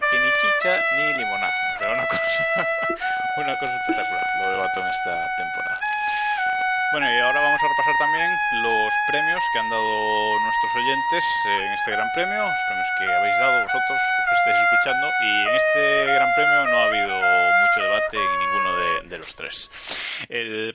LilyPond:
\new Staff \with { instrumentName = "trumpet" } { \time 4/4 \tempo 4 = 101 d''4 e''4 fis''4 e''4~ | e''4 fis''2.~ | fis''4.~ fis''16 gis''4 fis''4 gis''16~ | gis''8. ais''4 gis''2 ais''16~ |
ais''2.~ ais''8 gis''8 | fis''2 f''4 fis''4 | f''4 fis''4 dis''4 f''4 | dis''8 f''16 fis''16 f''4 dis''8 cis''4. | }